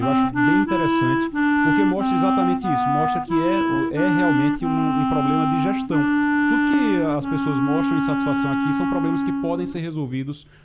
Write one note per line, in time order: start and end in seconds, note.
0.00 0.31 C4
0.33 0.65 D4
0.65 1.30 E4
1.31 1.96 D4
1.96 2.60 C4
2.60 3.25 B3
3.27 3.92 E4
3.92 4.58 D4
4.59 5.88 C4
5.88 7.19 D4
7.19 9.77 C#4